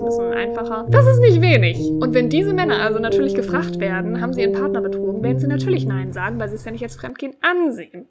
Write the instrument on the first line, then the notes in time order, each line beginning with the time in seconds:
tuba
0.00 A#3
0.87 A#2
1.75 D#3
2.61 G#3
3.08 G3
3.47 F3
4.36 G3
5.21 C3